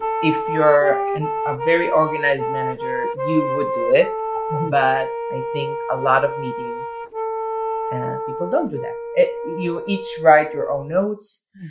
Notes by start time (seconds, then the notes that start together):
0.00 A4
0.79 G4
1.18 A4
1.56 A#4
2.36 A4
2.77 A#4
3.16 C5
3.97 A4
4.71 A#4
7.11 A4
8.69 A#4